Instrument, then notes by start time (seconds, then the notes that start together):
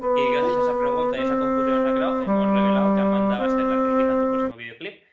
bassoon
0.00 B3
1.16 C4
2.25 G3
3.37 C4